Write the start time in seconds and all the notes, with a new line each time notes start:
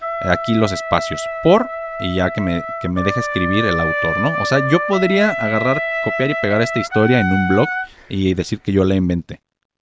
0.00 E5
2.95 D5
4.92 E5
6.90 F#5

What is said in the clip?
aquí los espacios por y ya que me, que me deja escribir el autor, ¿no? O sea, yo podría agarrar, copiar y pegar esta historia en un blog y decir que yo la inventé.